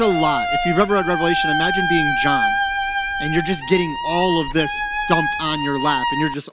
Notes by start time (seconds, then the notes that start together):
0.00 F5
0.88 G5
3.60 A#5
4.55 G#5
5.45 A#5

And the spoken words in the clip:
a lot. If you've ever read Revelation, imagine being John and you're just getting all of this dumped on your lap and you're just